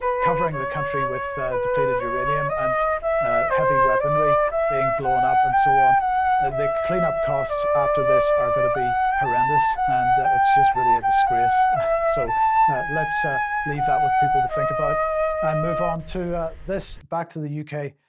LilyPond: \new Staff \with { instrumentName = "flute" } { \time 4/4 \tempo 4 = 120 b'4 cis''2 b'4 | cis''4 dis''4 e''4 c''4 | d''4 e''4 fis''4 g''4 | fis''4 e''2 d''4~ |
d''4. fis''8. g''16 a''4 fis''8~ | fis''8 g''4 a''8 g''8 fis''4 e''8~ | e''8 a''4 gis''2 fis''8~ | fis''4 dis''2. | }